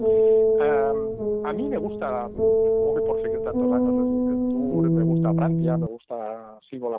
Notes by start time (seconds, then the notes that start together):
0.00 A3
1.18 G#3
2.37 A3
3.53 B3
4.71 E3